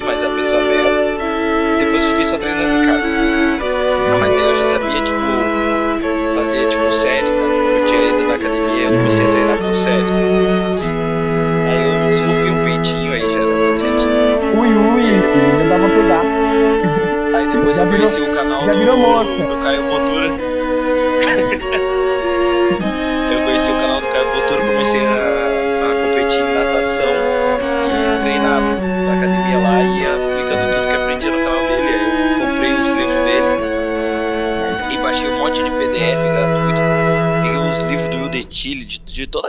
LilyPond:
<<
  \new Staff \with { instrumentName = "violin" } { \time 4/4 \tempo 4 = 50 d''4 e''4 fis''4 d''4 | e''4 cis''4 b'4 cis''4 | dis''4 e''2 cis''8 d''8 | e''2 fis''2~ |
fis''2 ais''4 gis''4~ | gis''4 f''2 fis''4 | a''4~ a''16 fis''8. gis''2 | fis''2 e''2 | }
  \new Staff \with { instrumentName = "violin" } { \time 4/4 a'2. b'4~ | b'4 a'4. gis'8 a'4~ | a'4 gis'2 e'4 | a'2.~ a'8 b'8 |
cis''4 b'4 cis''4 dis''4 | c''4 cis''2.~ | cis''4 dis''4 b'4 cis''4~ | cis''4 b'2. | }
  \new Staff \with { instrumentName = "viola" } { \time 4/4 fis'4 e'4 d'8 e'8 fis'4 | e'2 d'4 e'4 | fis'4 b2 a8 b8 | cis'8 d'8 e'8 cis'8 d'2 |
cis'4 dis'4 fis'8 f'8 dis'4 | gis'2. cis'4 | fis'2 e'2~ | e'4 dis'4 gis'2 | }
  \new Staff \with { instrumentName = "cello" } { \time 4/4 d'4 cis'4 d'8 cis'8 b8 a8 | gis4 a4 b4 a8 gis8 | fis4 e2 a4~ | a8 b8 cis'8 a8 d'2 |
ais4 b4 ais4 c'4 | ais8 gis8 cis'4. b8 ais16 a16 gis8 | fis4 b4 e'8 dis'8 cis'8 b8 | a4 b4 e2 | }
>>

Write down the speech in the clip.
mas a mesma merda. E depois eu fiquei só treinando em casa. Uhum. Mas aí eu já sabia, tipo, fazer, tipo, séries, sabe? Como eu tinha ido na academia, eu comecei Uhum. a treinar por séries. Aí eu desenvolvi um peitinho aí, já era adolescente, né? Ui, ui, aí já dava pra pegar. Aí depois Já eu virou- conheci o canal do, do Caio Botura. eu conheci o canal do Caio Botura, comecei a, a competir em natação e treinava na academia lá e ia aplicando Uhum. tudo que aprendia no canal dele. Aí eu comprei os livros dele Nice. e baixei um monte de PDF gratuito. Com, peguei os livros do Will de Chile, de, de toda